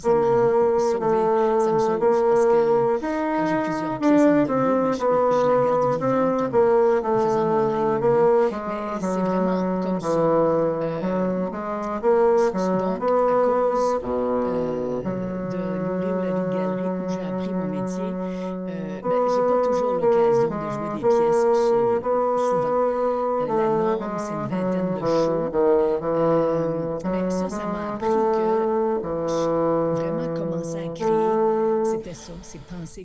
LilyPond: \new Staff \with { instrumentName = "bassoon" } { \time 4/4 \tempo 4 = 60 ais4 a4 ais4 dis'4 | d'8 c'8 b4 c'8 ais8 a4 | ais8 gis8 fis4 e4 fis8 gis8 | ais8 fis8 b4 b,4 fis4~ |
fis2. b4 | ais8 gis8 ais4 b4. a8 | gis8 fis8 e8 dis8 e4 fis8 gis8 | a4 e2 a4 | }